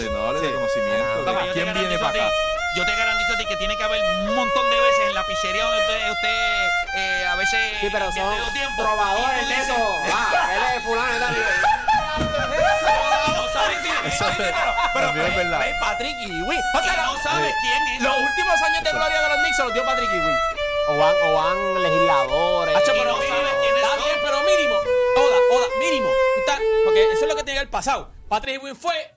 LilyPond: \new Staff \with { instrumentName = "violin" } { \time 4/4 \tempo 4 = 70 cis''2 dis''4 f''4 | dis''4 cis''4 dis''4 f''4 | g''4 gis''2.~ | gis''2 dis''2 |
f''2. fis''4 | a''4 gis''4 fis''4 e''4 | d''4 cis''4 d''4 cis''4 | d''4 b'4 c''4 a'4 | }